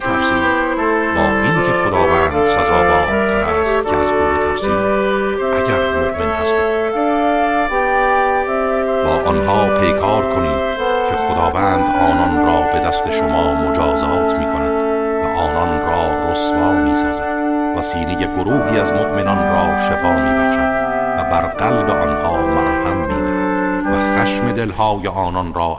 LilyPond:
<<
  \new Staff \with { instrumentName = "flute" } { \time 4/4 \tempo 4 = 78 c''2 d''8 e''8 f''4 | e''4 d''2 e''4~ | e''4 f''4 g''4 e''4 | d''4 e''4 fis''4 g''4 |
fis''4 e''2. | fis''1 | d''2 e''2 | d''4 c''2 b'4 | }
  \new Staff \with { instrumentName = "oboe" } { \time 4/4 g'4 a'4. cis''8 d''4~ | d''8 cis''8 a'4 b'4 c''4 | cis''4 d''2~ d''8 c''8 | b'4 c''2 b'4 |
a'1~ | a'1 | fis'4 g'2. | fis'4 g'4 a'4 g'4 | }
  \new Staff \with { instrumentName = "clarinet" } { \time 4/4 e'2 f'8 g'8 a'4 | ais'8 a'16 g'16 fis'4 g'2 | a'2 g'2~ | g'2 a'4 d'4~ |
d'4 cis'2. | d'1 | a4 b4 c'4 b4 | a4 e'4 d'2 | }
  \new Staff \with { instrumentName = "bassoon" } { \time 4/4 c'8 b8 a8 g8 f8 e8 d8 f8 | g8 a8 d4 g4 c'4 | a4 d'4 b4 c'4 | g4 c'4 b8 a8 b8 cis'8 |
d'4 a2. | d'1 | d4 g4 c2 | d4 e4 fis4 g4 | }
>>